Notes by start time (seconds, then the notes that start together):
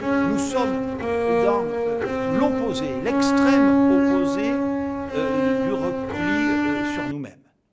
0.00 C#4
0.49 C4
1.01 A#3
2.03 C4
3.05 C#4
5.08 C4
6.12 D4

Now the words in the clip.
nous sommes euh, dans euh, l'opposé, l'extrême opposé du repli sur nous-mêmes.